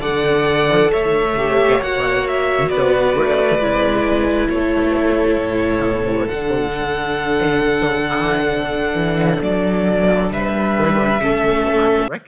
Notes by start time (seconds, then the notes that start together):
0.00 D3 A4 D5 F#5
0.91 A3 C#5 E5
1.37 G4
1.79 A#3 F#4 F#5
2.27 E5
2.68 B3 B4 D5
3.16 A3
3.59 G#3 E4
4.49 A3 A4 C#5
5.37 A2
6.28 D3 D4 F#5
8.93 E3
9.42 F#3 D5
10.31 G3 B4 E5
11.21 A3 C#4 A4